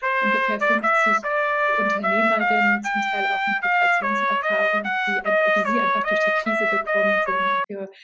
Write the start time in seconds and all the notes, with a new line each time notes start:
0.02 C5
0.59 D5
0.82 E5
1.23 D5
2.02 E5
2.39 F5
2.83 G5
3.61 F5
4.02 C#5
4.42 D#5
4.83 F#5
5.24 D#5
5.64 C#5
6.03 D#5
6.45 E5
6.86 D#5
7.26 C#5